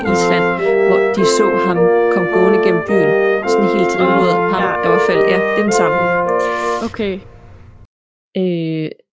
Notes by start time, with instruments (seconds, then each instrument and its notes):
0.00 trombone C4, horn A4, trumpet F5
0.06 tuba F3
0.57 tuba G3, trombone A#3, horn G4, trumpet E5
1.17 tuba A3, trombone C4, horn F4, trumpet C5
1.73 trombone A#3, tuba A#3, trumpet D5
2.29 trombone A3, tuba A3
2.84 tuba G3, trombone A#3, horn G4, trumpet D#5
3.42 tuba A3, trombone C4, horn F4, trumpet F5
3.99 tuba F3, trombone F4, horn A4
4.57 tuba A#3, horn A#4, trumpet D5
4.84 tuba A3
5.09 tuba G3, trombone G4, trumpet D#5
5.66 tuba A3, horn C5, trumpet F5
5.72 trombone F4
5.98 tuba F3
6.25 tuba A#3, trumpet D5
6.54 horn A#4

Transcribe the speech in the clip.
Island, hvor de så ham komme gående gennem byen. Sådan helt drivvåd. Oh, ham, ja. der var faldet. Ja, det er den samme. Okay. Øh,